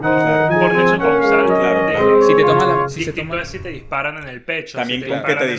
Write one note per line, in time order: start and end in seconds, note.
0.00 0.48 D#3
0.00 0.72 D#4
0.00 0.26 C5
0.00 0.50 F#5
0.26 0.50 A#4
0.48 0.96 F3
0.48 1.00 G#4
0.48 0.98 G#5
0.72 0.96 C4
0.96 1.22 A#3
0.96 1.93 C#4
0.96 1.96 A#4
0.96 1.20 F#5
1.20 1.44 G#3
1.20 1.44 F5
1.44 1.93 F#3
1.44 2.19 D#5
1.96 2.46 G#3
1.96 2.42 C4
1.96 2.93 G#4
2.19 2.92 C#5
2.42 2.95 C#3
2.42 2.90 F4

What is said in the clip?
Claro. Por nexo causal, Claro, de- claro. Si te toma la... Si se toma... si te disparan en el pecho, También si te con que disparan te en la